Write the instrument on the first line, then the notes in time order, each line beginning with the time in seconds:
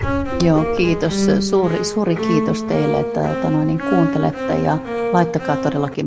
double bass
0.02 C#4
0.25 C4
0.57 A#3
0.82 G#3
1.08 G3
1.62 G#3
2.18 A3
2.70 A#3
3.26 C4
3.78 C#4
4.33 C4
4.85 A#3
5.39 C4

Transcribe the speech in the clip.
Joo, kiitos. Suuri, suuri kiitos teille, että, että no, niin kuuntelette ja laittakaa todellakin